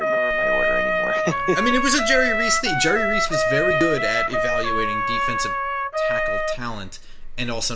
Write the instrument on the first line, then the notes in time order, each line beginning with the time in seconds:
trumpet
0.00 D#5
1.30 C#5
1.97 E5
2.65 F#5
2.94 E5
3.30 D#5
3.96 E5
4.32 D#5
4.63 C#5
5.92 D#5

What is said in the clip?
remember my order anymore. I mean, it was a Jerry Reese thing. Jerry Reese was very good at evaluating defensive tackle talent and also